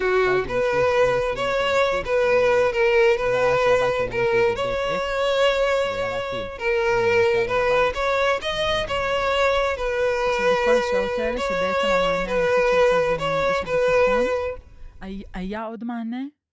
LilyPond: \new Staff \with { instrumentName = "violin" } { \time 4/4 \tempo 4 = 132 fis'4 b'2 cis''4~ | cis''8 b'4. ais'4 b'4~ | b'4 ais'4 cis''2~ | cis''2~ cis''8 ais'4.~ |
ais'8 b'4 cis''4 dis''4 cis''8~ | cis''4. b'2~ b'8~ | b'4 cis''2 b'4~ | b'4 cis''4 b'2 | }